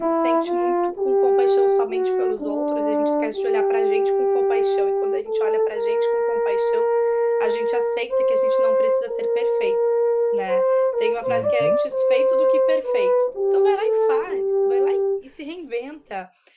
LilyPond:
\new Staff \with { instrumentName = "horn" } { \time 4/4 \tempo 4 = 126 e'4 f'4 g'2 | fis'4 d'2 g'4~ | g'2. a'4 | ais'1~ |
ais'4 c''2 ais'4~ | ais'2 c''4 ais'8 c''8 | d''4 c''2 b'4 | g'4 a'4 g'2 | }